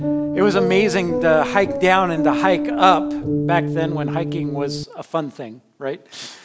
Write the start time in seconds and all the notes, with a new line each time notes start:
0.00 D4
0.53 A#3
1.08 B3
1.64 C#4
2.14 D4
3.23 D3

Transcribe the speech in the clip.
it was amazing to hike down and to hike up back then when hiking was a fun thing, right?